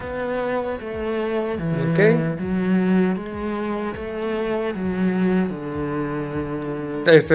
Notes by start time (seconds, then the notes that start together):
0.00 B3
0.80 A3
1.58 E3
2.38 F#3
3.15 G#3
3.95 A3
4.74 F#3
5.49 D3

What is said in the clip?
Ok. este